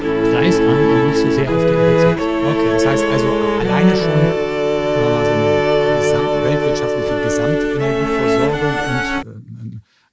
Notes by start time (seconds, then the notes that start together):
0.00 A2 C#4 E4 A4
1.45 E3 E4 G#4 B4
2.16 A3 A4 C#5
2.93 G#3
3.62 F#3 F#4 D5
4.00 E3
4.35 D3
7.07 D4
7.78 A3 C#4 E5
8.50 D4 F#5
8.86 C#4
8.92 C#4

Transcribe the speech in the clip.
Preis an und nicht so sehr auf die Effizienz. Okay, das heißt also alleine schon, wenn man mal so eine Gesamt weltwirtschaftliche Gesamtenergieversorgung und äh,